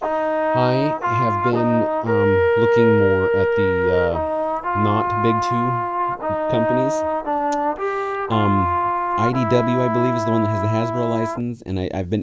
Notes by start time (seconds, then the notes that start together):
0.03 D#4
1.01 F4
1.54 D#4
2.06 A#4
4.12 D#4
4.63 F4
6.21 D#4
7.25 D4
7.77 G4
8.30 F4
9.33 E4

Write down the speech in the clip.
I have been um, looking more at the uh, not big two companies. Um, IDW, I believe, is the one that has the Hasbro license, and I, have been